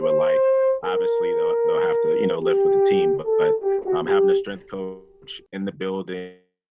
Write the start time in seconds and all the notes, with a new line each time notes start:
0.00 C5
0.83 A#4
2.40 G4
3.23 A4
3.61 G4
3.85 F#4
4.06 G4